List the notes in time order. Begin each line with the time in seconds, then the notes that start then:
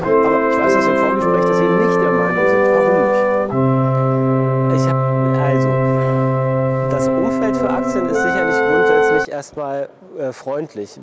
0.00 A3 C4 E4 C5
0.62 G3
1.20 F3 A4 D5
2.31 G3 B3 G4
3.50 C3 C4 E5
6.96 C4
7.53 B3
8.08 A3 A4 F#5